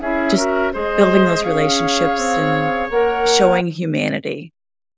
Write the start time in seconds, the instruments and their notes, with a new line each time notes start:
0.00 bassoon C#4, clarinet E4, oboe G#4, flute E5
0.36 clarinet F#4, oboe A#4
0.72 bassoon G#3, clarinet G#4, oboe C5, flute D#5
1.43 bassoon C#4, oboe C#5, flute F5
2.16 bassoon C4
2.90 bassoon A#3, clarinet A#4, flute F#5